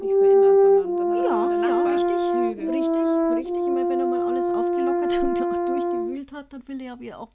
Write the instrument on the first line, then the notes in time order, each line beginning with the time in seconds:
horn
0.00 G4
0.83 F4
2.58 E4
3.44 F4